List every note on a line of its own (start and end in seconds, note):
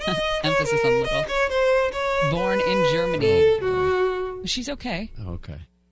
0.00 0.42 D#5
0.43 0.65 C#5
0.65 1.04 A#4
1.04 1.25 D#5
1.28 1.49 C#5
1.49 1.91 C5
1.92 2.34 C#5
2.35 3.20 B4
3.20 3.61 A4
3.61 4.45 F#4